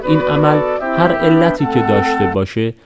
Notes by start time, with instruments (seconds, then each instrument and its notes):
0.00 bassoon B3, clarinet F#4, oboe B4, flute D5
0.42 oboe A4
0.79 bassoon C4, clarinet E4, oboe G4, flute E5
1.18 bassoon B3, clarinet D4
1.58 bassoon A3, clarinet C4, oboe A4, flute F#5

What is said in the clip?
این عمل هر علتی که داشته باشه